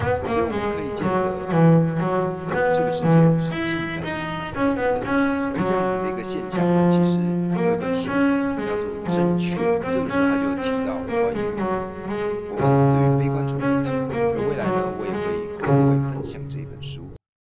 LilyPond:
\new Staff \with { instrumentName = "double bass" } { \time 4/4 \tempo 4 = 119 b8 ais8 gis4 fis4 e4 | fis4 b4 e4 e'4 | dis'4 cis'8 b8 cis'4 fis4~ | fis4 f2 ais8 c'8 |
cis'4 gis4 f4 ais8 c'8 | cis'4 c'4 ais8 gis8 fis4 | gis4 cis2 cis'8 c'8 | ais8 gis8 fis4 gis4 cis4 | }